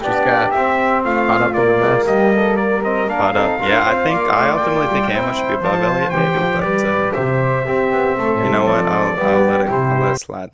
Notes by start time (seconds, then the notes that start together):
0.00 B3 D4 G4 D5
0.50 C4 E5
1.04 A3 F4 F5
1.53 A#3 D5
1.80 G#3
2.06 G3 G4 D#5
2.35 A4
2.56 A#4 D5
2.82 C4 D#5
3.07 A#3 D4 F5
3.33 C4 D#4 A4
3.57 D4 F4 A#4
3.85 C4 C5
4.08 A#3 D5
4.34 A3
4.56 A#3 G5
4.87 G3
5.11 C4 E4 C5
5.61 F3 F4 A5
6.10 E3 G4 G5
6.39 F3
6.60 G3 B4 D5
7.13 C3 C5 E5
7.65 C4 G4
7.91 B3
8.17 A3 A4
8.40 G3
8.66 F3 D5
9.16 G3 B3 G4
9.67 C3 E4 C5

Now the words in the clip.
just got caught up in the mess. Caught up. Yeah, I think I ultimately think Hamlin should be above Elliott, maybe, but uh, Yeah. you know what? I'll I'll let it I'll let it slide